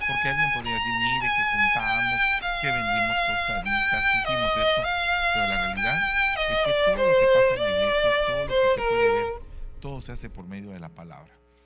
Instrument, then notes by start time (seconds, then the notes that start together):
violin
0.00 G#5
0.64 A#5
1.20 G#5
1.79 G5
2.41 F5
3.65 G5
4.25 D#5
4.83 F5
5.76 G5
6.36 D#5
6.65 D5
6.97 C5
7.56 D5
8.49 C5
8.77 A#4